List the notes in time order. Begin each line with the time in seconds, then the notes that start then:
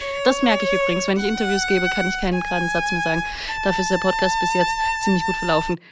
0.00 C#5
1.15 F#5
2.31 G#5
3.47 A5